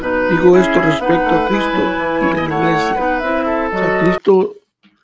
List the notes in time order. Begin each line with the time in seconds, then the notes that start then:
0.00 B2 D#4 B4
0.49 C#4 E4 G#4 E5
0.98 B3 D#4 B4 F#5
1.24 A3
1.46 G#3 E4 G#5
1.72 F#3
1.97 E3
2.21 C#5
2.36 D#5
2.48 A3 C#5 F#5
2.95 B3 D#4 B4
3.18 C4 E4 E5
3.45 A4
3.71 F#3 F#4 D#5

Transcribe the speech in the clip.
digo esto respecto a Cristo y de la iglesia. O sea, Cristo,